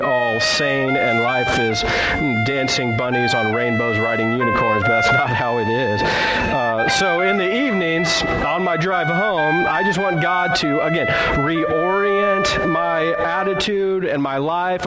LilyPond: \new Staff \with { instrumentName = "trumpet" } { \time 4/4 \tempo 4 = 140 dis''2 f''4 g''4 | f''2.~ f''16 g''8.~ | g''16 e''2 c''4 f''8.~ | f''16 a''2.~ a''8 g''16~ |
g''8. f''8 e''2~ e''8.~ | e''8. fis''4 g''4 a''8 g''8 fis''16~ | fis''8. e''2~ e''16 d''4~ | d''1 | }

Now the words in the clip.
all sane, and life is dancing bunnies on rainbows, riding unicorns. But that's not how it is. Uh, so in the evenings, on my drive home, I just want God to again reorient my attitude and my life